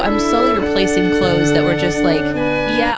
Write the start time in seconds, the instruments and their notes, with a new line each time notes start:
0.00 cello E4, oboe E5
0.06 tuba D4, viola A4
0.35 tuba C#4
0.60 tuba D4, cello D4, oboe F#5
1.22 tuba D3
1.79 tuba D4
2.08 tuba C#4
2.33 tuba B3, viola B4, oboe G#5